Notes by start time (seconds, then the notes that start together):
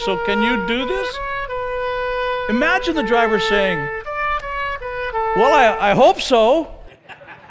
0.00 A#4
0.78 B4
1.12 C#5
1.48 B4
2.94 A4
4.05 D5
4.41 C#5
4.81 B4
5.12 A4